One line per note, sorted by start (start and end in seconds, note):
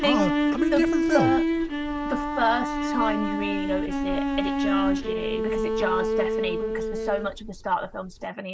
0.00 0.56 D4
0.58 1.69 E4
1.69 3.88 D4
3.88 4.99 C#4
5.04 7.26 A3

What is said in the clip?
oh i'm in a different film. fir- the first time you really notice it and it jars you because it jars Stephanie because for so much of the start of the film, Stephanie